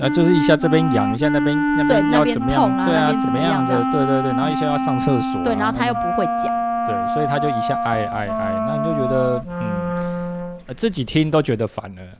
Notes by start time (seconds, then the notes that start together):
0.00 D4
0.57 C4
1.18 D4
2.36 C4
5.90 A#3
8.24 A3
9.43 F3